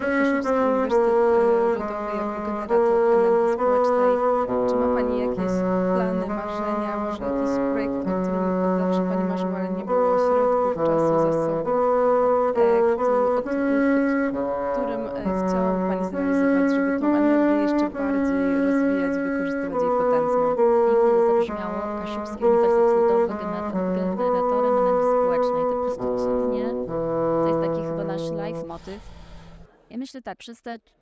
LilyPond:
\new Staff \with { instrumentName = "bassoon" } { \time 4/4 \tempo 4 = 67 cis'8 c'8 ais4 gis4 ais4 | b4 b,4 fis4 gis4 | cis4 fis2 b4 | e4 b4 ais8 b8 cis'4 |
cis4 fis4 cis'4 d'4 | cis'2 b4 ais4 | gis4 ais4 gis8 fis8 b4~ | b4 b,4 e2 | }